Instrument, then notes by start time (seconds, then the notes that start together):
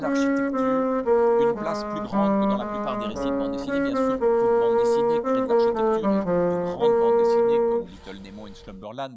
bassoon
0.00 C#4
0.51 C4
1.04 A#3
1.54 G#3
2.11 G3
2.58 G#3
3.14 C#3
3.66 C#4
3.92 C4
4.20 A#3
5.23 C4
5.47 A#3
5.73 A3
6.02 G3
6.24 F3
6.79 A#3